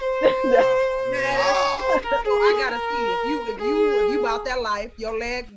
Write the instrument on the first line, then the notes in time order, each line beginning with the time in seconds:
violin
0.00 C5
1.34 C#5
1.79 C5
2.03 A#4
2.24 G#4
2.68 A#4
3.59 G#4